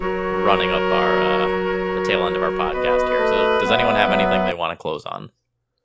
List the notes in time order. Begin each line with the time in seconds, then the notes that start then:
0.00 F#3 F#4 A#4 C#5
2.72 B3 B4 D#5
3.16 A3
3.63 G#3 B3 E5
4.05 F#3